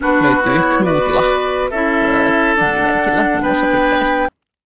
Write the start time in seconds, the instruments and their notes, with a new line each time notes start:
0.00 bassoon B3, clarinet D4, oboe F#4, flute B4
0.43 clarinet E4, flute C#5
0.83 clarinet F#4, oboe B4, flute D5
1.70 bassoon C#4, clarinet E4, oboe A4, flute E5
2.55 bassoon D4, clarinet D4, flute F#5
3.41 bassoon B3, oboe B4, flute G5